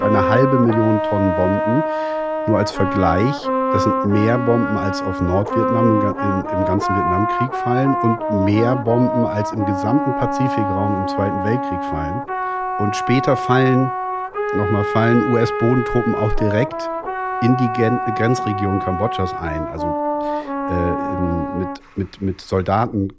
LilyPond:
\new Staff \with { instrumentName = "trombone" } { \time 4/4 \tempo 4 = 88 c'4 dis'2. | cis'4 c'4 cis'2 | c'4 cis'8 dis'8 f'4 fis'8 f'8 | dis'8 cis'8 dis'4 cis'2~ |
cis'2 fis'2~ | fis'4 gis'2. | dis'8 e'8 fis'2.~ | fis'8 e'8 d'4 cis'2 | }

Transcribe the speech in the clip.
eine halbe Million Tonnen Bomben. Nur als Vergleich, das sind mehr Bomben als auf Nordvietnam im, in, im ganzen Vietnamkrieg fallen und mehr Bomben als im gesamten Pazifikraum im Zweiten Weltkrieg fallen. Und später fallen, nochmal fallen US-Bodentruppen auch direkt in die Gen Grenzregion Kambodschas ein. Also äh, in, mit, mit, mit Soldaten